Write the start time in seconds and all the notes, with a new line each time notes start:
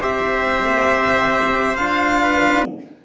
0.00 C4 G4 C5 E5
1.76 D4 F4 F5
2.22 B4